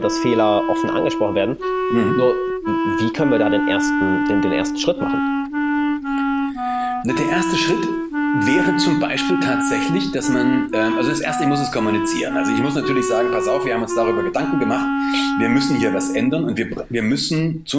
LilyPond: \new Staff \with { instrumentName = "clarinet" } { \time 4/4 \tempo 4 = 115 e'2. fis'4~ | fis'4 e'4 d'2~ | d'4. cis'4 d'4 cis'8~ | cis'8 b4 e'2 d'8~ |
d'4. cis'2 d'8~ | d'8 e'4 b4 e'4 cis'8~ | cis'8 fis'2 f'4 cis'8~ | cis'1 | }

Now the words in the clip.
dass Fehler offen angesprochen werden. Mhm. Nur, wie können wir da den ersten, den, den ersten Schritt machen? Der erste Schritt wäre zum Beispiel tatsächlich, dass man, ähm, also das erste, ich muss es kommunizieren. Also ich muss natürlich sagen, pass auf, wir haben uns darüber Gedanken gemacht, wir müssen hier was ändern und wir, wir müssen zu